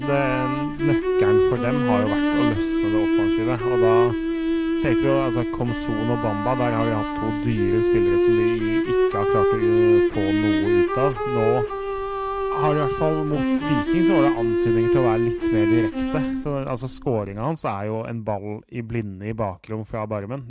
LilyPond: \new Staff \with { instrumentName = "viola" } { \time 4/4 \tempo 4 = 117 d'4. e'8 fis'4 b4 | d'4 e'2 fis'4 | e'2. d'4~ | d'2~ d'8. f'4~ f'16~ |
f'8. e'8 fis'8 g'4 f'4 dis'16~ | dis'8. f'8 g'8 gis'4 g'4~ g'16~ | g'2 c'8 d'8 e'4 | f'2 e'4 c'4 | }